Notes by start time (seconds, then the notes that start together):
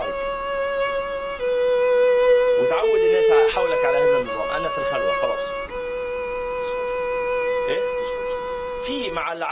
0.00 C#5
1.39 B4
2.81 A4
3.53 B4
4.25 C#5
5.69 B4